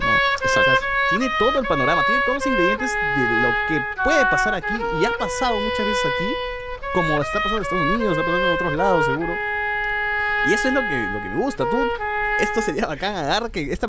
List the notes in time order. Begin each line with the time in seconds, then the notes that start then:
0.00 C#5
0.41 C5
0.81 C#5
1.19 D#5
1.63 C#5
2.39 C5
2.78 G#4
3.96 F#4
4.62 G#4
4.78 A#4
5.18 B4
6.81 C#5
7.21 D#5
7.61 C#5
7.98 C5
8.77 A#4
9.20 G#4
11.59 A#4
11.98 G#4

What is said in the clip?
¿no? Exacto. O sea, tiene todo el panorama, tiene todos los ingredientes de lo que puede pasar aquí y ha pasado muchas veces aquí, como está pasando en Estados Unidos, está pasando en otros lados, seguro. Y eso es lo que, lo que me gusta. Tú, esto sería bacán, agarra que esta